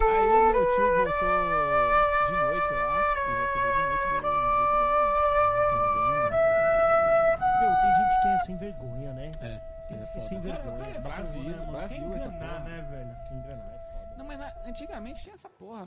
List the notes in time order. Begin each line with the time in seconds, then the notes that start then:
0.00 A4
0.53 B4
1.05 D5
3.15 C#5
4.22 D5
6.31 E5
7.38 F#5
8.42 E5